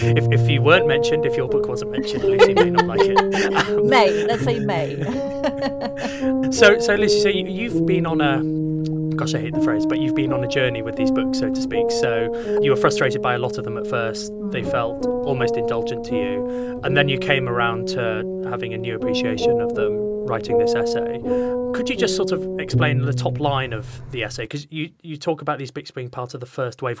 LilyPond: \new Staff \with { instrumentName = "tuba" } { \time 4/4 \tempo 4 = 82 ais,4 ais4 gis4 g8 f8 | g4 gis4 cis4 cis'4~ | cis'8 c'8 ais8 gis8 fis8 e8 dis4~ | dis4 dis'4 cis'4 c'4 |
ais4 gis2. | cis'8 b8 ais4 b4 fis4~ | fis2 b8 ais8 gis4 | ais4 b4 fis4 b,4 | }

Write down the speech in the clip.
If if you weren't mentioned, if your book wasn't mentioned, Lucy may not like it. Um, may. Let's say May. so so Lucy, so you, you've been on a gosh, I hate the phrase, but you've been on a journey with these books, so to speak. So you were frustrated by a lot of them at first. Mm. They felt almost indulgent to you. And then you came around to having a new appreciation of them, writing this essay. Could you just sort of explain the top line of the essay? Because you, you talk about these books being part of the first wave.